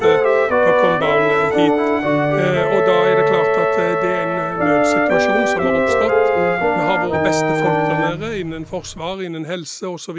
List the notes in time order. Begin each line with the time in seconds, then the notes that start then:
0.00 A3 A4 C5 F#5
0.23 G4 E5
0.49 B3 F#4 B4 D5
0.99 C#4 E4 A4 E5
1.50 D4 F#5
1.77 E4
2.01 D3 F#4 D5
2.29 G4
2.53 A3 A4 C#5 E5
4.56 D4 D5 F5
5.07 B3 G4 G5
5.58 C4 C5 E5
5.87 A#3
6.07 A3 G#4 F5
6.34 F3
6.60 A#3 D4 A#4
7.09 D#3 D#4 G5
7.63 D4